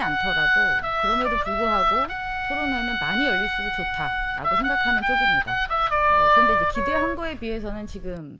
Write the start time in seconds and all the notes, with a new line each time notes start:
0.00 F#5
0.82 E5
1.24 D5
1.44 E5
2.08 F#5
4.43 E5
4.63 F#5
5.01 G5
5.46 F#5
5.69 E5
5.90 D5
6.73 C#5